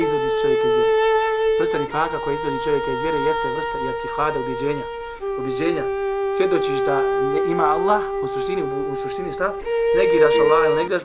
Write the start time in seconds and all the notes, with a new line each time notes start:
0.00 A4
1.89 A#4
5.19 G4
9.64 A#4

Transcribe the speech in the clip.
izvodi čovjeka iz vjere. Vrsta nifaka koja izvodi čovjeka iz vjere jeste vrsta iatikada, ubjeđenja. Ubjeđenja. Svjedočiš da ne ima Allah, u suštini, u, u suštini šta? Negiraš Allah ili negiraš